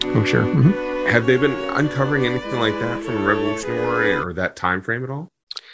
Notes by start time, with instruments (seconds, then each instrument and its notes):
0.00 cello B2, viola B3, violin D4 F#4
0.59 cello B3, viola D4, violin F#4 B4
1.20 cello A#3, viola C#4, violin C#5
1.81 cello B3, viola D4, violin D5
2.40 cello G#3, viola E4, violin B4
3.02 cello A3, violin A4 C#5
3.61 cello B3, viola D4, violin G#4 B4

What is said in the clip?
Oh, sure. Mhm. Have they been uncovering anything like that from a Revolutionary War or that time frame at all?